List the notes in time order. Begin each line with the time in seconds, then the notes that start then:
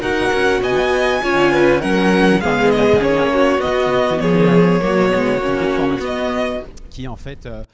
0.00 D#4 F#4 A#4 F#5
0.33 C#4
0.61 B3 D#5 G#5
1.22 C#4 F4 C#5
1.51 B4
1.80 F#3 C#4 A#4 F#5
2.40 G#3 B3 G#4 F5
2.70 D#5
2.98 A#3 C#4 C#5
3.33 F#4
3.57 B3 D#5
4.20 F3 G#4 C#5
4.80 F#3 A#3 F#4
5.08 G#3 B3
5.37 A#3 C#4
5.99 B3 D#5